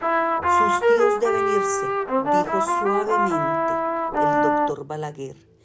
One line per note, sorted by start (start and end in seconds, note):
0.01 0.42 E4
0.43 0.81 F4
0.81 0.99 A#4
0.99 1.19 G#4
1.24 2.07 G4
2.08 2.25 C4
2.25 2.45 D4
2.46 2.67 E4
2.67 2.85 F4
2.85 3.05 G4
3.10 3.30 F4
3.30 4.12 E4
4.14 4.72 D4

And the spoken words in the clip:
Sus tíos deben irse, dijo suavemente el doctor Balaguer.